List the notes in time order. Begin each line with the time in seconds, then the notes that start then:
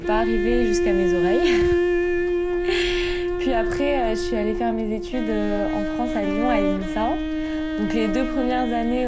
0.03 F4
5.11 D#4
6.22 D4
6.80 D#4